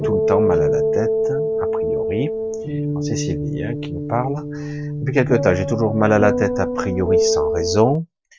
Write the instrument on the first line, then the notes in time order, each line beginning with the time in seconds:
tuba
0.00 A3
2.65 D3
5.28 C#4
6.18 B3
7.04 A3